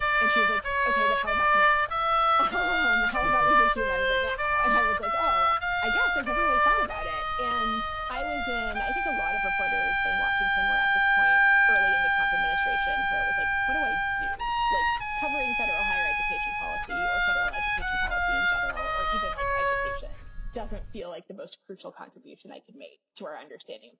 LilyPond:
\new Staff \with { instrumentName = "oboe" } { \time 4/4 \tempo 4 = 96 d''4 cis''4 d''4 e''4 | f''4 d''4 c''4 d''4 | e''4 f''4 d''4 dis''4~ | dis''4 f''4 g''2~ |
g''1~ | g''2. ais''4 | gis''2. f''4 | gis''8 fis''8 f''4 dis''4 cis''4 | }